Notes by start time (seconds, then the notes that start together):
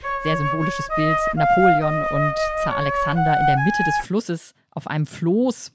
0.02 C#5
0.88 D#5
1.36 F5
1.80 D#5
2.69 C#5
3.14 F#5
3.56 G#5